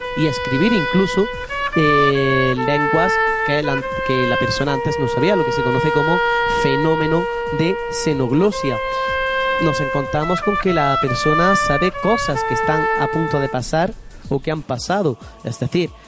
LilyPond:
\new Staff \with { instrumentName = "oboe" } { \time 4/4 \tempo 4 = 141 b'2.~ b'8 cis''8 | d''4 cis''4 a'2~ | a'8 b'8 c''2 ais'4~ | ais'1~ |
ais'1 | c''1 | e''8 d''8 e''4 d''2 | cis''4 a'2. | }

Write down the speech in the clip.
y escribir incluso eh, lenguas que, que la persona antes no sabía, lo que se conoce como fenómeno de xenoglosia. Nos encontramos con que la persona sabe cosas que están a punto de pasar o que han pasado, es decir,